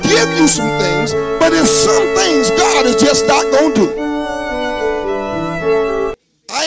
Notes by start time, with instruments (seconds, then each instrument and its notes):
0.00 tuba E3, trombone C#4, viola A#4, violin G5
0.52 tuba D3, trombone D4, viola A4, violin F5
1.08 tuba A3, trombone C#4, violin E5
3.96 tuba D4, trombone D4, violin F#5
4.22 tuba C#4
4.49 tuba B3, viola B4
4.78 tuba A3
5.02 tuba G3, violin E5
5.32 tuba E3
5.59 tuba A3, trombone C#4, viola A4
5.85 viola G4